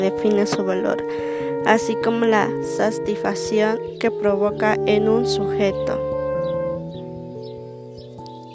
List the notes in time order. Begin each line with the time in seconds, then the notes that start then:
0.00 A#4
4.00 G#4
4.55 G4
5.67 C5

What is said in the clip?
define su valor, así como la satisfacción que provoca en un sujeto.